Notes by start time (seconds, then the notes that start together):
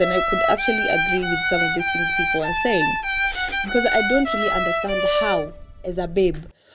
0.00 E5
0.57 G5
1.22 F#5
1.79 G5
2.43 A5
3.02 G5
3.35 F#5
3.51 G5
3.68 F#5
4.25 E5
4.88 D5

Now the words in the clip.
and I could actually agree with some of these things people are saying. Because I don't really understand how, as a babe,